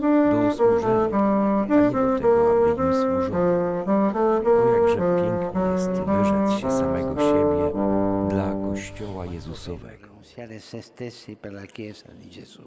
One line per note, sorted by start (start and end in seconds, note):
0.00 0.55 D4
0.58 0.81 A#3
0.81 1.08 A3
1.11 1.66 G3
1.68 1.92 D4
1.92 2.19 C4
2.21 2.75 A#3
2.75 3.31 C4
3.31 3.85 F3
3.85 4.12 G3
4.12 4.40 A3
4.44 4.97 A#3
4.97 5.52 F3
5.53 6.05 F#3
6.05 6.60 G3
6.60 7.15 C3
7.15 7.70 D3
7.73 8.83 G2